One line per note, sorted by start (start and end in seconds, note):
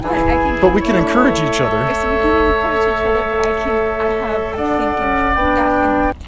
0.00 0.79 E3
0.00 1.58 E4
0.00 0.79 G#4
0.00 0.79 G#5
0.79 4.57 A3
0.79 4.54 C#5
0.79 4.56 E5
1.58 5.33 A4
4.56 4.96 D4
4.56 6.12 D5
4.56 5.34 F#5
4.97 5.35 C#4
5.34 6.12 B3
5.34 6.12 D4
5.34 6.12 G5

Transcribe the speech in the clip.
but I can. But we can encourage each other. So we can encourage each other, but I can. I have. I think in that in